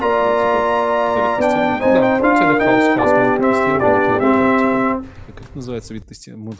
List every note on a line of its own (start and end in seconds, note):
0.00 1.37 A#3
0.00 1.40 F4
0.00 1.79 D5
0.00 1.41 A#5
1.37 1.77 B3
1.37 1.80 D4
1.37 1.80 G5
1.79 2.19 C4
1.79 2.20 D#4
1.79 2.39 C5
1.79 2.00 G#5
2.01 2.21 G5
2.19 2.59 D4
2.19 2.58 F4
2.19 2.59 F5
2.41 2.99 A#4
2.58 2.98 D#4
2.58 3.00 D#4
2.58 2.98 G5
2.98 3.39 B3
2.98 3.40 D4
2.98 4.99 G4
2.98 3.38 D5
3.39 3.79 C4
3.39 3.80 C4
3.39 3.79 E5
3.79 4.20 B3
3.79 4.21 D4
3.79 4.19 D5
4.19 5.00 C4
4.19 5.02 C4
4.19 4.99 E5